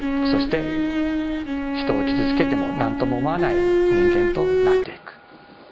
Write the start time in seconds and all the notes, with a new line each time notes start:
0.00 C#4
0.48 D#4
1.45 C#4
3.38 F4
4.35 F#4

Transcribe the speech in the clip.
そして人を傷つけても何とも思わない人間となっていく。